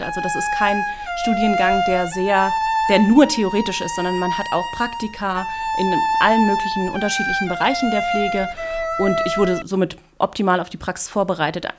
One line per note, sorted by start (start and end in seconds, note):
0.00 1.06 G#5
1.06 2.11 F5
2.11 3.18 A5
3.21 5.35 A#5
5.35 6.94 A5
6.94 7.46 G5
7.46 8.53 F5
8.56 9.62 E5